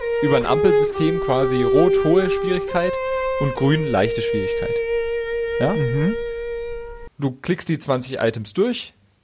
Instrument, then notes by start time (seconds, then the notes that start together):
viola
0.00 A#4
0.46 G#4
0.93 G4
2.68 C5
3.55 A#4